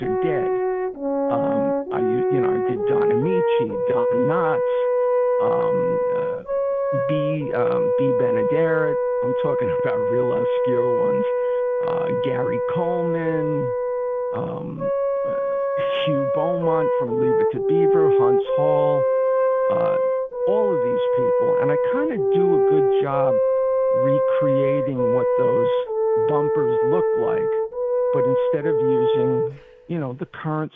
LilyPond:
\new Staff \with { instrumentName = "horn" } { \time 4/4 \tempo 4 = 65 fis'4 cis'4 fis'4 gis'8 ais'8 | b'2. cis''4 | b'1~ | b'1 |
cis''2 b'8 a'8 g'4 | c''2 b'2 | g'4 c''2 b'4 | a'2 b'4 a'4 | }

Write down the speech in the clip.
are dead. Um, I, you know, I did Don Ameche, Don Knotts, um, uh, B. Um, Bea Benaderet. I'm talking about real obscure ones. Uh, Gary Coleman, um, uh, Hugh Beaumont from Leave It to Beaver, Huntz Hall, uh, all of these people. And I kind of do a good job recreating what those bumpers look like. But instead of using, you know, the current